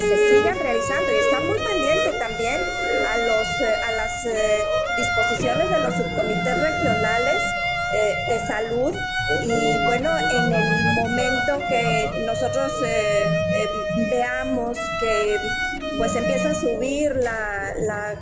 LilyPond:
\new Staff \with { instrumentName = "violin" } { \time 4/4 \tempo 4 = 114 gis'4 cis''2 dis''4 | f''1~ | f''16 dis''4 f''4 dis''4 f''8.~ | f''1~ |
f''4 fis''4 f''4 fis''4 | gis''4 fis''4 f''4 dis''4~ | dis''1 | e''4 fis''4 dis''2 | }